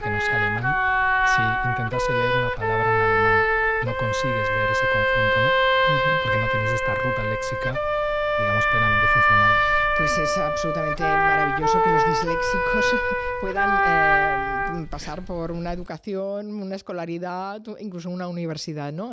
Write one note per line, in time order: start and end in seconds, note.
0.00 0.62 G#4
0.62 1.91 F#4
1.91 2.56 B4
2.60 3.86 A4
3.86 7.73 C5
7.73 10.96 D5
10.99 11.61 G4
11.61 12.26 A4
12.26 13.55 B4
13.55 14.84 G4